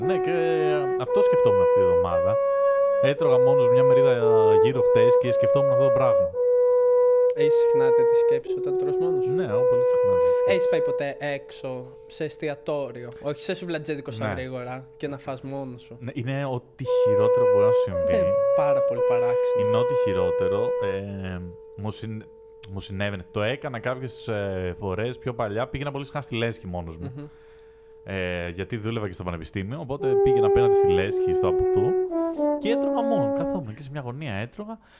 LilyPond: \new Staff \with { instrumentName = "horn" } { \time 4/4 \tempo 4 = 57 fis'4 b'4 cis''4 b'4 | a'8 b'8 cis''4 b'4 ais'4 | fis'4 b'4. a'4.~ | a'1 |
b'4 cis''4 b'2 | a'1~ | a'1~ | a'8 g'4 fis'4 e'16 d'16 cis'4 | }